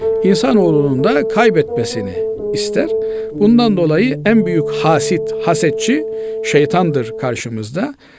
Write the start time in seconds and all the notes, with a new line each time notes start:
0.00 A3
0.48 G#3
0.96 A3
1.68 A#3
1.90 B3
2.12 A3
2.38 G#3
2.85 A3
3.32 D3
4.27 A3